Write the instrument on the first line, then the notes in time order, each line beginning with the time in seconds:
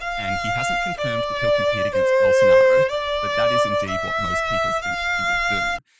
violin
0.00 F5
0.97 D5
1.92 C5
2.89 D5
3.87 E5
4.81 F5